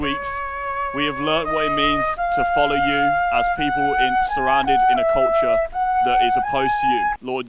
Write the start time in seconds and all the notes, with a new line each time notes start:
0.01 C#5
1.44 D#5
2.16 F5
3.56 F#5
4.28 G#5
4.64 F#5
4.95 E5
5.72 F#5
6.43 G#5